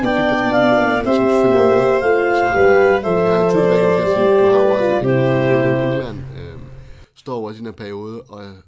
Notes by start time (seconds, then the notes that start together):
0.00 B3 D4 D5 G5
0.52 F5
1.04 C4 G4 C5 E5
1.53 A#3
2.00 A3 F4 F5
2.50 G3 G4 B4
3.02 F3 A4 C5 E5
3.54 D5
4.03 G3 G4
4.53 B4
4.78 F4
5.01 C3 E4 G4 C5